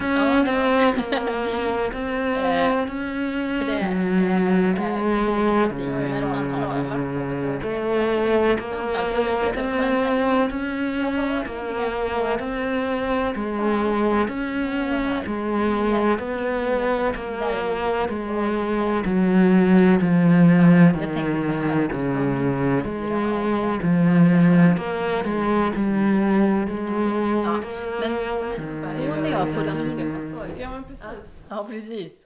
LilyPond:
\new Staff \with { instrumentName = "cello" } { \time 4/4 \tempo 4 = 63 cis'8 c'8 ais4 c'4 cis'4 | fis4 gis4 cis2 | a4 ais4 c'4 cis'4 | ais4 c'4 gis4 cis'4 |
gis4 b4 ais4 gis4 | fis4 f4 dis4 cis4 | gis4 f4 ais8 gis8 g4 | gis4 ais4 dis2 | }